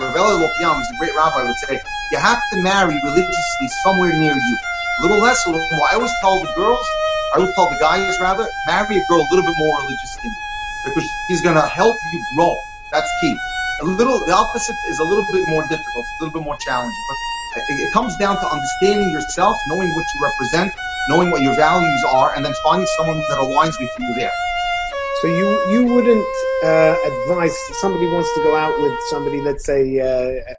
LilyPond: \new Staff \with { instrumentName = "violin" } { \time 4/4 \tempo 4 = 65 f''4 g''4 gis''4 f''4 | g''4 f''4 g''8 f''16 g''16 dis''4 | f''4 g''2 gis''4~ | gis''2 f''8 fis''8 gis''4~ |
gis''2 ais''4 gis''8 fis''8~ | fis''4 gis''4. fis''8 f''4 | dis''2 f''4 cis''4 | c''2 ais'2 | }